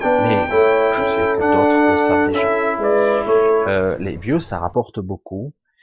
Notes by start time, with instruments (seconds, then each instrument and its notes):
0.00 tuba B3, trombone D4, horn B4, trumpet G5
0.49 tuba A3, trombone E4, horn C#5
0.93 tuba C#4, horn A4
1.38 trombone D4, tuba D4, trumpet F#5
2.32 tuba C#4, trombone E4, trumpet E5
2.78 tuba G#3, horn B4, trumpet D5
3.25 tuba A3, horn A4, trumpet C#5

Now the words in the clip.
Mais je sais que d'autres le savent déjà. les vieux, ça rapporte beaucoup.